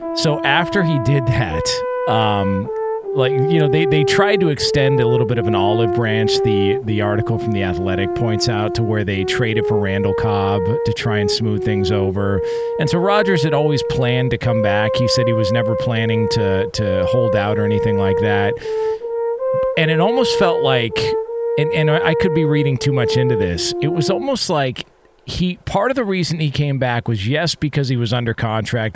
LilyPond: \new Staff \with { instrumentName = "horn" } { \time 4/4 \tempo 4 = 79 e'2 b'4. a'8 | g'2 a'4 f'4 | g'4 f'2. | fis'8 gis'8 ais'4. gis'8 fis'4 |
ais'2. c''4~ | c''4 ais'4 c''4 ais'4~ | ais'8 a'8 ais'8 c''8 ais'4. a'8 | ais'2 a'4 f'4 | }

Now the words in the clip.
So after he did that, um, like you know, they they tried to extend a little bit of an olive branch. The the article from the Athletic points out to where they traded for Randall Cobb to try and smooth things over. And so Rodgers had always planned to come back. He said he was never planning to to hold out or anything like that. And it almost felt like, and and I could be reading too much into this. It was almost like he part of the reason he came back was yes because he was under contract